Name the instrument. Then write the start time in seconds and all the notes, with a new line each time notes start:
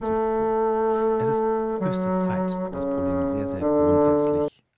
bassoon
0.00 A3
1.79 F#3
2.71 C#3
3.59 D3